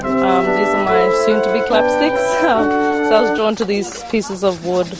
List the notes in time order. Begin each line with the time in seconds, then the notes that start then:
0.00 C4 G4 E5
0.07 C4
0.43 B3 D4
0.86 A3 E4 C5
1.29 F#5
1.68 B3 D4 B4 G5
2.10 C#4 E4
2.54 D4 F#4 A4 F#5
2.95 D4